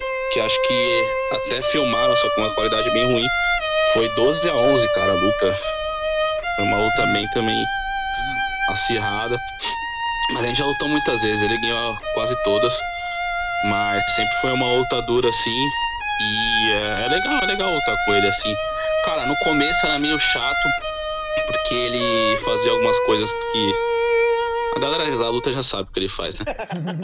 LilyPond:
\new Staff \with { instrumentName = "violin" } { \time 4/4 \tempo 4 = 75 c''2 d''4 dis''4 | f''8 dis''8 d''2 dis''4 | f''4 g''2. | ais''4 gis''2 dis''4 |
f''2. ais''4 | gis''4 fis''4 f''4 dis''4 | f''4 fis''8 f''8 dis''4. cis''8 | b'4 ais'2. | }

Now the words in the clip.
que acho que até filmaram, só com uma qualidade bem ruim. Foi 12 a 11, cara, a luta. Foi uma luta Sim. bem também Sinistro. acirrada. Mas a gente já lutou muitas vezes, ele ganhou quase todas. Mas sempre foi uma luta dura assim. E é, é legal, é legal lutar com ele assim. Cara, no começo era meio chato, porque ele fazia algumas coisas que. A galera da luta já sabe o que ele faz, né?